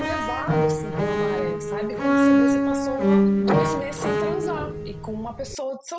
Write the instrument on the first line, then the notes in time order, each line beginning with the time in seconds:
double bass
0.00 D#4
0.47 D#3
0.97 G#3
1.98 C#4
2.99 G3
3.52 D#3
4.05 G#3